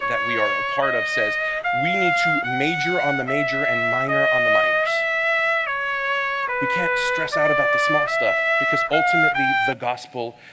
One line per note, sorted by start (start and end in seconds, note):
0.00 0.81 C#5
0.81 1.62 D#5
1.63 2.43 F5
2.43 3.24 F#5
3.27 4.08 E5
4.08 4.86 D#5
4.86 5.66 E5
5.66 6.47 C#5
6.48 7.29 B4
7.31 8.07 D5
8.07 8.88 E5
8.92 9.32 F5
9.34 9.73 G5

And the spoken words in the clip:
that we are a part of, says we need to major on the major and minor on the minors. We can't stress out about the small stuff because ultimately the gospel